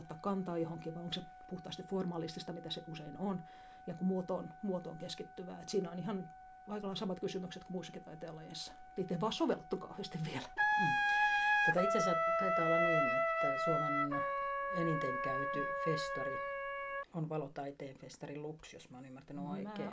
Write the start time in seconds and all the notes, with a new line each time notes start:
0.00 F#5
10.57 G#5
11.76 E5
14.10 C#5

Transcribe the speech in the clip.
ottaa kantaa johonkin vai onko se puhtaasti formalistista, mitä se usein on, ja kun muoto on, muoto on keskittyvää. Et siinä on ihan aika samat kysymykset kuin muissakin taiteenlajeissa. Niitä ei vaan sovellettu kauheasti vielä. Hmm. Tota, itse asiassa taitaa olla niin, että Suomen eniten käyty festari on valotaiteen festari Lux, jos mä oon ymmärtänyt oikein.